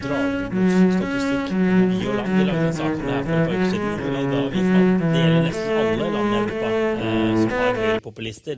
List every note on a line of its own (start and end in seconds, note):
0.00 0.50 C#4
0.51 1.01 F#3
1.01 1.49 C#4
1.49 1.99 F#3
2.03 2.24 G#3
2.24 2.49 F#3
2.50 2.75 E3
2.75 3.00 D#3
3.00 3.25 C#3
3.25 3.50 E3
3.50 3.72 F#3
3.72 3.97 G#3
4.00 4.50 C#3
4.53 4.99 F#3
4.99 5.49 E3
5.52 5.98 A3
5.98 6.48 G#3
6.49 6.99 A3
7.00 7.50 A2
7.50 7.75 B3
7.75 7.99 A3